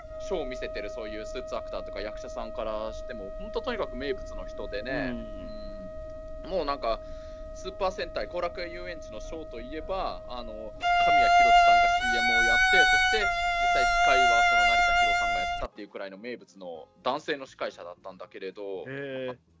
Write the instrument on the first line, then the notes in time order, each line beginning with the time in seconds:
violin
0.00 D#5
10.82 F5
11.99 F#5
13.20 F5